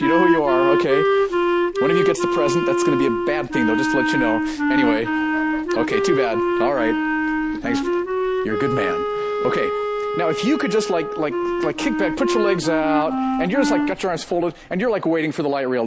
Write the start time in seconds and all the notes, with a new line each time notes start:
0.00 E4
0.43 F4
0.86 G4
1.29 F4
1.73 G4
2.16 F4
3.49 D#4
4.55 D4
5.01 D#4
5.65 F4
5.75 D#4
5.89 G4
6.29 F4
6.72 D#4
7.61 C#4
7.83 F4
8.04 F#4
8.48 G#4
11.28 F4
11.74 D#4
12.17 F4
12.60 D#4
12.81 D4
13.05 C4
13.49 D4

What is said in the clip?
You know who you are, okay? One of you gets the present. That's going to be a bad thing, though, just to let you know. Anyway, okay, too bad. All right. Thanks. You're a good man. Okay. Now, if you could just like, like, like kick back, put your legs out, and you're just like, got your arms folded, and you're like waiting for the light rail